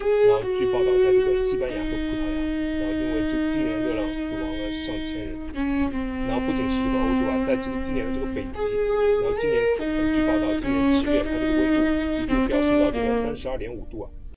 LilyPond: \new Staff \with { instrumentName = "viola" } { \time 4/4 \tempo 4 = 144 gis'4 fis'2. | dis'1~ | dis'1~ | dis'4~ dis'16 cis'4 c'4.~ c'16~ |
c'1~ | c'8 gis'2 ais'4 dis'8~ | dis'4. cis'4 d'8 dis'4~ | dis'4. c'8 d'4 ais4 | }